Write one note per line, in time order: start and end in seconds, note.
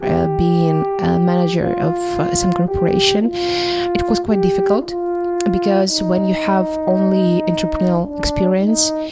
0.00 1.61 G4
1.61 2.67 F4
2.67 3.20 G4
3.23 4.26 F4
4.26 4.80 G4
4.81 5.87 F4
5.87 8.01 D#4
8.03 8.57 D4
8.58 9.10 D#4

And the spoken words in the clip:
uh, being a manager of uh, some corporation. It was quite difficult because when you have only entrepreneurial experience,